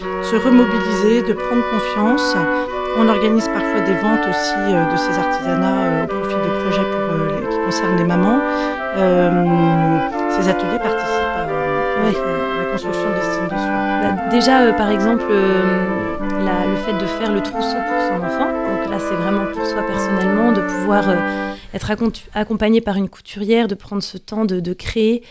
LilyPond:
<<
  \new Staff \with { instrumentName = "flute" } { \time 4/4 \tempo 4 = 89 cis''2 d''4 b'4 | d''4 e''4 fis''4 g''4 | e''4 d''2 c''4 | d''4 e''8 f''8 g''4 f''4~ |
f''2 e''4 d''4 | g''4 f''4 e''8 d''4.~ | d''4 e''4 f''4 e''4 | d''4 c''4 d''8. c''16 b'4 | }
  \new Staff \with { instrumentName = "oboe" } { \time 4/4 ais'2 b'4 fis'4 | b'4 a'2 g'4~ | g'8 a'8 b'2 a'4 | g'2 c''8 b'8 a'8 b'8 |
c''4 d''4 c''4 a'4 | b'4 a'4 g'8 a'4. | b'2 a'4 g'8 a'8 | b'4 a'2 g'4 | }
  \new Staff \with { instrumentName = "clarinet" } { \time 4/4 fis'2. d'4 | fis'4 e'4 d'2 | c'4 g'2 e'4 | d'4 c'8 d'8 e'4 f'4 |
a'4 g'2 f'8 e'8 | d'4 c'8 d'8 e'8 f'4 e'8 | d'4 e'8 d'8 c'8 d'8 e'4~ | e'2 d'2 | }
  \new Staff \with { instrumentName = "bassoon" } { \time 4/4 fis2 b2~ | b4 cis'4 d'4 b4 | c'4 g2 a4 | b4 c'4 cis'4 d'4 |
a4 b4 c'4 f4 | g4 a8 b8 c'4 f4 | g4 gis4 a8 b8 c'4 | gis4 a8 g8 fis4 g4 | }
>>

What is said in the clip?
se remobiliser, de prendre confiance. On organise parfois des ventes aussi euh, de ces artisanats au profit de projets pour les, qui concernent les mamans. ces ateliers participent à, la construction de l'estime de soi. Bah, déjà, par exemple, la, le fait de faire le trousseau pour son enfant. Donc là, c'est vraiment pour soi personnellement de pouvoir être accompagné par une couturière, de prendre ce temps de, créer.